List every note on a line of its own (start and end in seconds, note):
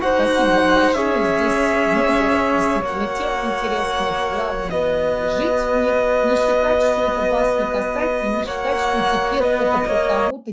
0.00 0.95 D#4
0.00 0.94 F#4
0.00 0.95 C5
0.00 0.93 F#5
0.93 2.81 C#4
0.93 2.82 G#4
0.93 4.70 C#5
0.93 2.80 E5
2.81 4.68 A#3
2.81 10.30 F#4
2.81 4.70 F#5
4.70 8.45 B3
4.70 8.46 B4
4.70 8.45 D#5
8.45 9.38 A#3
8.45 9.39 C#5
8.45 9.40 F#5
9.38 9.84 B3
9.38 9.86 B4
9.38 10.30 D#5
9.86 10.30 A#3
9.86 10.30 C#5